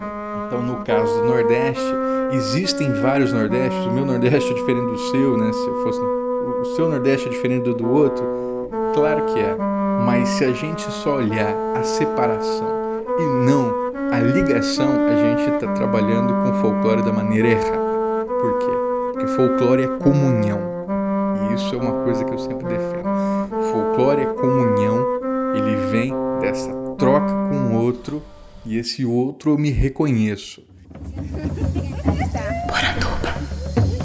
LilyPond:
\new Staff \with { instrumentName = "bassoon" } { \time 4/4 \tempo 4 = 69 gis4 ais4 c'4 cis'4 | fis4 b2.~ | b4 b,4 a4 g4 | gis4 a2 b4 |
cis'4 d'4 g2 | a4 b4 c'4 f4 | g4 c4 f8 g8 a4 | b4 c'4 c4 g4 | }